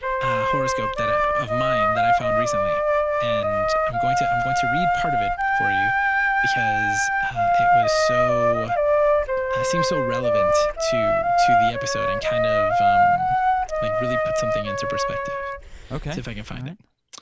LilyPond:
\new Staff \with { instrumentName = "flute" } { \time 4/4 \tempo 4 = 123 c''2 d''4 dis''4 | f''8 dis''8 d''2 dis''4 | f''2. g''4~ | g''2. f''4 |
dis''4 d''8 dis''16 f''16 d''4 c''4~ | c''4 d''4 e''4 f''4 | cis''4 dis''4 f''4 fis''4 | dis''2 cis''2 | }